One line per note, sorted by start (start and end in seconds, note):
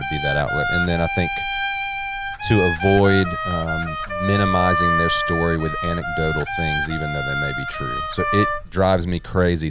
0.00 0.43 G5
0.46 0.88 F5
0.88 2.38 G5
2.38 2.79 G#5
2.79 3.00 G5
3.03 3.23 F5
3.23 3.66 D#5
3.66 3.85 F5
3.85 4.06 D#5
4.09 5.58 D5
5.58 6.01 D#5
6.01 6.43 F5
6.45 6.88 G5
6.89 7.72 F5
7.72 8.15 D#5
8.17 8.60 D5